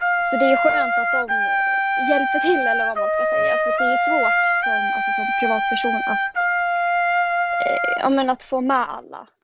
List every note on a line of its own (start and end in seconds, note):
0.00 1.27 F5
1.28 2.95 G5
2.95 3.78 D#5
3.78 4.62 F5
4.62 6.31 G5
6.34 8.03 F5